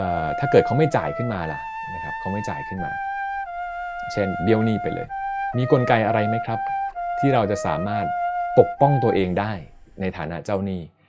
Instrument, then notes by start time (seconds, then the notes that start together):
flute
0.00 F5
0.90 E5
1.40 A5
2.77 G5
3.45 F5
5.08 G5
5.52 D#5
5.99 F5
6.45 G5
6.94 F5
7.41 D#5
7.85 F5
8.76 G5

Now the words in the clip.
ถ้าเกิดเขาไม่จ่ายขึ้นมาล่ะนะครับเขาไม่จ่ายขึ้นมาเช่นเบี้ยวหนี้ไปเลยมีกลไกอะไรไหมครับที่เราจะสามารถปกป้องตัวเองได้ในฐานะเจ้าหนี้